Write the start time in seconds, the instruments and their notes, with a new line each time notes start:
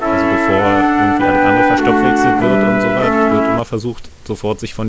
0.00 double bass C#4, clarinet E4, trumpet A4, flute E5
0.58 double bass D4, clarinet D4, flute F#5
1.19 double bass B3, trumpet B4, flute G5
1.78 double bass A3, trumpet F#4, flute F#5
2.40 double bass G3, trumpet B4, flute E5
2.99 double bass A3, clarinet C#4, trumpet A4
3.29 trumpet E4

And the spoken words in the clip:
Also bevor irgendwie alles andere verstoffwechselt wird und sowas, wird immer versucht, sofort sich von